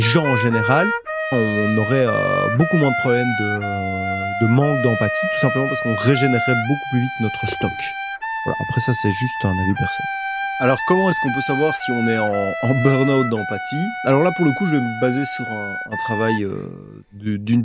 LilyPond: \new Staff \with { instrumentName = "trumpet" } { \time 4/4 \tempo 4 = 117 ais'8 b'8 ais'4 dis''2 | d''4 dis''8 f''8 fis''4 f''4~ | f''4 dis''2. | f''4 g''2. |
a''2. g''4~ | g''4 a''4 g''4 fis''4 | e''2 fis''2~ | fis''2. a''4 | }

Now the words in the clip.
gens en général, on aurait beaucoup moins de problèmes de, manque d'empathie, tout simplement parce qu'on régénérerait beaucoup plus vite notre stock. Voilà. Après ça, c'est juste un avis personnel. Alors comment est-ce qu'on peut savoir si on est en, en burn-out d'empathie? Alors là pour le coup je vais me baser sur un, travail euh, d'une